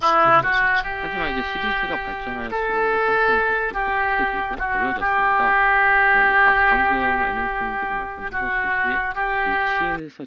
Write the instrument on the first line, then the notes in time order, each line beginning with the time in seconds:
oboe
0.01 E4
0.42 F#4
0.83 G4
2.50 A4
3.73 G4
4.58 F#4
5.00 G4
8.31 F#4
9.14 G4